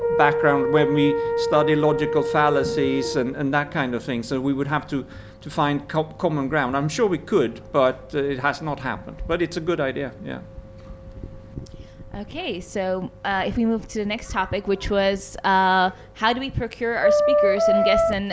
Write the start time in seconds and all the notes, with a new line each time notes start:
0.00 A#4
3.39 C5
17.00 D5
17.57 E5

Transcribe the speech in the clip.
background when we study logical fallacies and, and that kind of thing. So we would have to to find co- common ground. I'm sure we could, but uh, it has not happened. But it's a good idea. Yeah. Okay, so uh, if we move to the next topic, which was uh, how do we procure our speakers and guests and